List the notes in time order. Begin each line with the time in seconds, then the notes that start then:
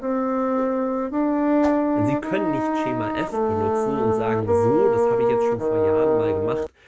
0.00 C4
1.11 D4
2.22 D#4
3.31 A3
4.46 A#3
5.58 D#3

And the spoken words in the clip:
Denn sie können nicht Schema F benutzen und sagen, so, das habe ich jetzt schon vor Jahren mal gemacht